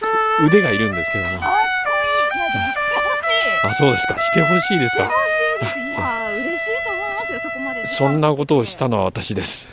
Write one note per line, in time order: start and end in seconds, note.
0.01 0.47 A4
0.47 0.92 D5
0.92 1.38 E5
1.41 1.85 F#5
1.85 2.30 D5
2.30 2.75 G5
2.75 3.21 D5
3.22 3.68 E5
3.68 4.15 F#5
4.16 4.62 E5
4.62 5.08 F#5
5.09 5.55 D#5
5.55 8.20 E5